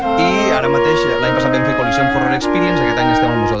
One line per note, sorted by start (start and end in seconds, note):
0.00 0.60 A3
0.00 0.59 C4
0.00 0.60 C5
0.00 0.31 F5
0.33 0.61 D#5
0.60 1.19 A#3
0.60 1.19 F4
0.60 1.51 A#4
0.60 1.21 C#5
1.20 1.80 C4
1.20 1.79 D#4
1.20 1.81 D#5
1.51 2.40 G#4
1.79 2.09 C#4
1.79 2.40 C#4
1.79 2.10 F5
2.10 2.40 D#4
2.10 2.39 F#5
2.40 2.97 D4
2.40 2.99 F4
2.40 3.55 A#4
2.40 3.00 G#5
2.97 3.55 D#4
2.97 3.29 D#4
2.97 3.25 G5
3.25 3.55 F4
3.25 3.55 G#5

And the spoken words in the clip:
i ara mateix, l'any passat vam fer Coliseum Horror Experience, aquest any estem al Museu